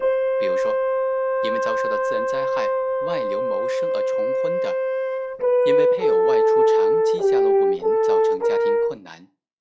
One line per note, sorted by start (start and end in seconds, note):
0.00 5.39 C5
5.39 5.99 B4
5.99 7.19 A4
7.19 7.79 G4
7.82 8.41 A4
8.41 8.97 A#4